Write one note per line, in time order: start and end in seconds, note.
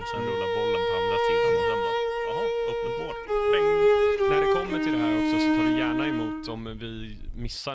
0.00 3.26 A#4
3.26 4.18 G#4
4.18 4.65 G4
4.69 6.56 D#4